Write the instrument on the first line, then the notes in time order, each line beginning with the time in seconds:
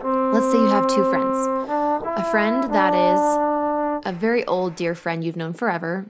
trombone
0.00 C4
1.67 D4
2.03 E4
2.68 D4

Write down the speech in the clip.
let's say you have two friends. A friend that is a very old dear friend you've known forever.